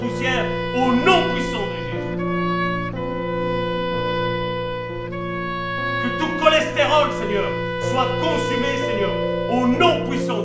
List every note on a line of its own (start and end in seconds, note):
0.00 2.18 B4
2.18 2.91 C#5
2.95 5.10 B4
5.10 6.57 C#5
6.57 10.23 B4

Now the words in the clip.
poussière au nom puissant de Jésus. Que tout cholestérol, Seigneur, soit consumé, Seigneur, au nom puissant